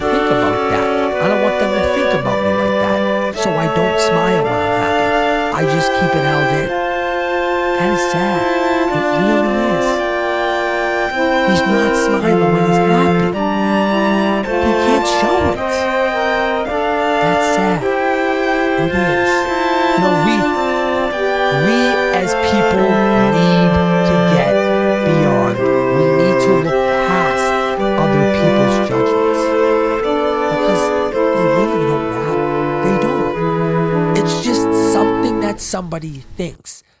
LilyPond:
<<
  \new Staff \with { instrumentName = "violin" } { \time 4/4 \tempo 4 = 54 d''2. e''4 | f''4 g''4 a''2~ | a''4 g''2 f''4 | ais''4 a''4 g''4 f''4 |
g''4 a''2 g''4 | f''8 e''8 d''2 c''4 | e''4 d''4 c''4 d''4 | c''8 b'2~ b'8 a'4 | }
  \new Staff \with { instrumentName = "clarinet" } { \time 4/4 a'4 b'8 cis''8 d''4 cis''4 | d''4 c''2. | d''2 c''8 ais'8 a'4 | d''4 c''8 d''8 dis''4 d''4 |
c''2 d''2 | c''2 b'4 g'4 | c''4 b'4 a'4. gis'8 | a'2 gis'4 e'4 | }
  \new Staff \with { instrumentName = "saxophone" } { \time 4/4 fis'2 b'4 a'4~ | a'4 g'4 f'2~ | f'2 e'4 f'4 | d'8 e'8 f'4 c''8 ais'8 a'4 |
g'4 f'2 g'4 | a'2 g'8 f'8 e'4 | g'4. f'8 e'4 d'4 | e'4 f'4 e'8 d'8 cis'4 | }
  \new Staff \with { instrumentName = "cello" } { \time 4/4 d'8 cis'8 b4 g4 a4 | d'4 e'4 f'4. e'8 | d'8 c'8 ais4 c'4 f4 | g4 a8 ais8 c'4 d'4 |
e'4 f'8 e'8 d'8 c'8 b4 | a8 g8 f4 g4 c4 | c'4 g4 a4 b4 | a4 d4 e4 a,4 | }
>>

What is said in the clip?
think about that. I don't want them to think about me like that. So I don't smile when I'm happy. I just keep it held in. That is sad. It really is. He's not smiling when he's happy. He can't show it. That's sad. It is. You know, we we as people need to get beyond. We need to look past other people's judgments because they really don't matter. They don't. It's just something that somebody thinks.